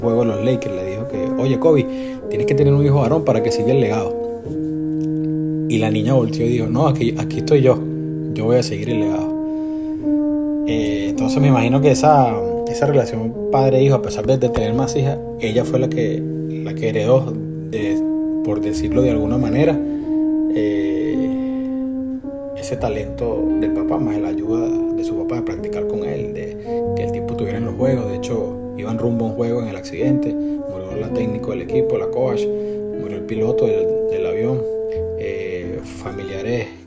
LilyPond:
\new Staff \with { instrumentName = "tuba" } { \time 4/4 \tempo 4 = 54 cis'4 c'4 gis4 ais4 | dis1 | dis'4 d'4 c'4 ais4 | gis4 ais4 dis2 |
dis'4 d'4 dis'4 c'4 | cis'4 dis'4 e'4 gis4 | ais4 b4 cis'4 d'8 cis'8 | b8 a8 gis4 a2 | }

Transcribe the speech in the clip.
juego de los Lakers, le dijo que, oye Kobe, tienes que tener un hijo varón para que siga el legado. Y la niña volteó y dijo, no, aquí, aquí estoy yo, yo voy a seguir el legado. Eh, entonces me imagino que esa, esa relación padre-hijo, a pesar de, tener más hijas, ella fue la que, la que heredó, de, por decirlo de alguna manera, eh, ese talento del papá, más la ayuda de su papá de practicar con él, de que el tipo tuviera en los juegos. De hecho, iban rumbo a un juego en el accidente, murió la técnico del equipo, la coach, murió el piloto del, avión, eh, familiares